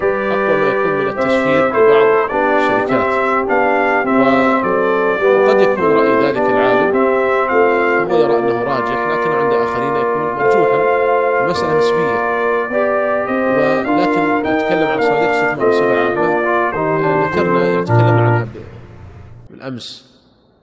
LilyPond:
<<
  \new Staff \with { instrumentName = "trumpet" } { \time 4/4 \tempo 4 = 104 d''2 e''4 c''4 | d''4 e''4 f''4 e''4 | d''2 c''4 d''4 | e''4 f''4 d''2~ |
d''2 f''2 | d''2. dis''4 | f''4 g''4 f''4 dis''4 | d''4 c''2 ais'4 | }
  \new Staff \with { instrumentName = "horn" } { \time 4/4 b'2 c''4 a'4 | g'1 | a'4 g'4 e'4 g'4~ | g'4 f'2 ais'4~ |
ais'2 c''2 | ais'2 d''4 c''4 | ais'2. f'4~ | f'4 g'4 a'4 f'4 | }
  \new Staff \with { instrumentName = "trombone" } { \time 4/4 g'2. e'4 | d'4 c'4 d'4 c'4~ | c'4 b4 c'4 d'4 | c'2 ais4 f'4~ |
f'1~ | f'2 g'2 | f'4 dis'4 d'4 c'4 | d'8 f'8 dis'8 d'8 c'4 d'4 | }
  \new Staff \with { instrumentName = "tuba" } { \time 4/4 g2 c'4 a4 | b4 c'4 b4 c'4 | fis4 g4 a4 b4 | c'4 a4 ais2~ |
ais2 a2 | ais2 b4 c'4 | d'4 dis'4 ais4 a4 | ais4 dis4 f4 ais,4 | }
>>